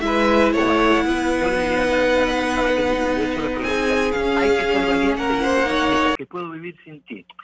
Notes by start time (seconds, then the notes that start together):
0.00 G#3 E4 B4 E5
0.53 A3 C#5 F#5
1.04 B3 B4
1.56 D#4
3.60 C4 G#4 G#5
4.11 C#4 F5
5.16 A#3 A#4 F#5
5.42 C5
5.65 D#4 C#5